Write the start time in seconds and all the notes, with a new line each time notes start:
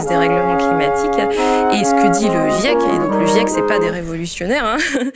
0.00 C#3 C#4 G#4 F5
1.33 C4 D#4 F#5
1.77 C#4 F5
2.18 G#3 C4 D#5
2.41 F#4
2.64 A#3 C#4 F4 C#5
2.87 G#3
3.06 G3 D#4 A#4
3.50 G#3 G#4 C5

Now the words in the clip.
ce dérèglement climatique. Et ce que dit le GIEC, et donc le GIEC, c'est pas des révolutionnaires, hein.